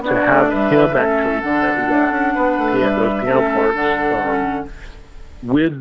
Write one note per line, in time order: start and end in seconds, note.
0.00 0.23 B3
0.00 0.95 D4
0.00 0.49 F#4
0.00 0.49 D5
0.29 0.52 A3
0.49 0.73 G3
0.49 0.95 B4
0.49 1.40 E5
0.73 0.95 E3
0.95 1.41 A3
0.95 1.42 C#4
0.95 2.34 A4
1.40 1.89 D3
1.40 3.25 D4
1.40 2.77 F#5
1.89 2.10 D4
2.10 2.33 C#4
2.34 2.57 B3
2.34 3.25 B4
2.57 2.80 A3
2.77 3.26 G3
2.77 3.69 E5
3.25 3.73 A3
3.25 3.72 C#4
3.25 4.63 A4
3.73 4.66 D3
3.73 4.19 D4
3.73 4.67 F#5
4.20 4.66 C#4